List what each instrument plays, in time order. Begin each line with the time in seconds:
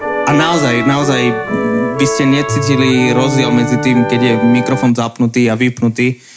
0.00 tuba B3, trombone D4, horn G#4, trumpet D5
0.26 horn F#4
0.48 tuba C#4, trombone C#4, horn E4, trumpet E5
0.98 tuba F#3, trombone F#4, horn A4, trumpet D5
1.46 tuba G#3, trombone E4, horn B4
1.93 tuba A3, horn A4, trumpet C#5
2.48 tuba A2
2.90 trombone D4, trumpet F#5
2.97 tuba D3
3.90 tuba G3, horn B4, trumpet G5